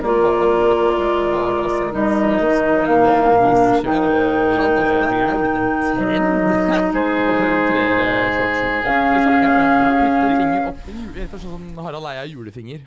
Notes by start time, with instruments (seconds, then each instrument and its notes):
0.00 bassoon A#3, clarinet F4, oboe A#4, flute D5
0.97 bassoon G#3
1.91 bassoon G3, clarinet D#4, flute D#5
2.39 bassoon D#3
2.85 bassoon A#3, flute F5
3.38 clarinet D4
3.82 bassoon D#3, clarinet D#4, flute G5
5.97 bassoon F#3, flute D#5
6.92 bassoon G#3, oboe G#4, flute C5
7.87 bassoon G#2
8.83 clarinet C#4, bassoon C#4, flute F5